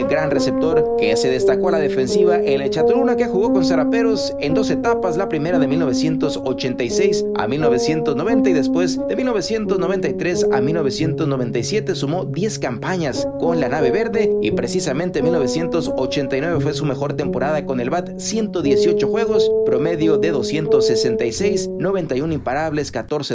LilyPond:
\new Staff \with { instrumentName = "tuba" } { \time 4/4 \tempo 4 = 87 cis'8 c'8 ais4 g4 gis4 | ais4 c'4 cis'8 c'8 ais4 | c'4 cis'4 gis4 ais4 | c'4 cis'4 fis4 gis4 |
cis2. cis'8 b8 | ais8 gis8 fis4 b4 cis'4 | cis4 fis2 gis4 | a4 gis4 a4 fis4 | }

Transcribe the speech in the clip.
gran receptor que se destacó a la defensiva, el Chato Luna que jugó con Zaraperos en dos etapas, la primera de 1986 a 1990 y después de 1993 a 1997 sumó 10 campañas con la nave verde y precisamente 1989 fue su mejor temporada con el BAT 118 juegos, promedio de 266, 91 imparables, 14